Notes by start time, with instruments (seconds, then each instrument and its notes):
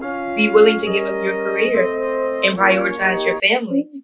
0.00 tuba C#4, trombone C#4, horn F4, trumpet F5
0.86 tuba G3, horn A#4, trumpet D#5
1.72 tuba A3, trombone C4, horn C5
2.55 tuba A#3, trombone C#4, horn F4, trumpet C#5
2.99 trombone D#4, horn G4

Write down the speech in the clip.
be willing to give up your career and prioritize your family mm-hmm.